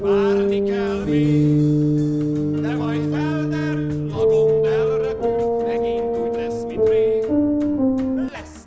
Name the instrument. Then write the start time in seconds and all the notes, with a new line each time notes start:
tuba
0.00 G3
1.03 D3
4.14 A3
5.19 A#3
6.76 A3
7.28 D4
7.77 C4